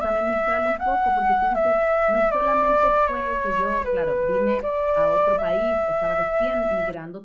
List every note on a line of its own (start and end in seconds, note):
0.00 0.77 E5
0.78 1.55 F#5
1.55 2.31 E5
2.31 3.07 D5
3.07 3.84 C#5
3.84 4.61 B4
4.62 5.38 D5
5.38 6.92 E5